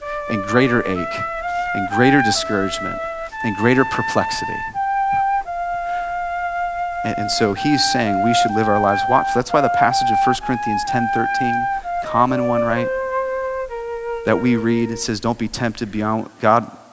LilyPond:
\new Staff \with { instrumentName = "flute" } { \time 4/4 \tempo 4 = 127 d''2 e''4 f''4 | g''4 e''2 a''4~ | a''2 g''4. f''8~ | f''1 |
g''4 f''4 g''2 | f''4 g''4 gis''4 g''4~ | g''4 f''8 dis''8 d''4 c''4~ | c''4 ais'2. | }